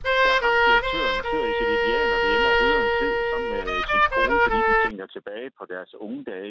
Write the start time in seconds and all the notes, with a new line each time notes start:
0.04 C5
0.41 A#4
0.82 C5
1.23 A#4
3.66 D#5
3.88 D5
4.11 C5
4.29 A#4
4.49 A4